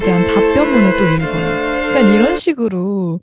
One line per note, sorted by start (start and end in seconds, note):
0.00 1.18 A3
0.00 1.21 E4
0.00 0.59 A4
0.00 1.19 C5
0.59 1.19 B4
1.19 1.81 A3
1.19 2.40 D4
1.19 2.40 C5
1.19 2.39 F5
1.83 2.40 A4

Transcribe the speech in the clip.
대한 답변문을 또 읽어요. 그러니까 이런 식으로